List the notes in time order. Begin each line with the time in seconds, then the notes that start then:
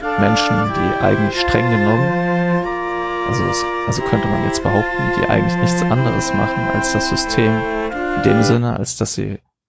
0.00 D4 A4 D5 F5
0.66 E4 G4 G5
1.01 C5
1.32 F4 A5
1.97 F3
2.62 A#3 D5 A#5
3.95 E4 G4 C5
4.62 F4 A5
5.28 F3
5.92 C4 E4 G5
7.26 A3
7.89 D4 F4 F5
8.23 G4 B4